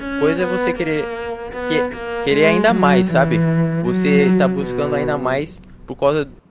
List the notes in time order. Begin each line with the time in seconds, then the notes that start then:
0.00 C#4
0.38 B3
0.75 A#3
1.53 B3
1.92 A#3
2.29 G#3
2.69 F#3
3.09 E3
3.84 F#3
4.60 B2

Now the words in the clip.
coisa é você querer, que, querer ainda mais, sabe? Você tá buscando ainda mais por causa